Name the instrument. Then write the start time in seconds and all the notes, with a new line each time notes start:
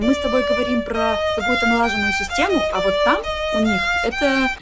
violin
0.01 D5
0.94 D#5
1.40 F5
1.82 G5
2.29 F5
2.48 D#5
2.74 D5
3.23 D#5
3.64 F5
4.10 G5